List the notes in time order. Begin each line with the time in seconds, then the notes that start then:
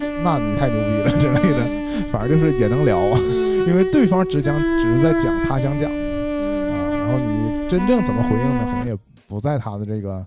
0.00 D4
2.21 F#4
4.42 E4
5.55 D4
7.76 B3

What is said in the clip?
那你太牛逼了之类的，嗯反正就是也能聊因为对方只讲只是在讲他想讲的嗯啊，然后你真正怎么回应呢，可能也不在他的这个。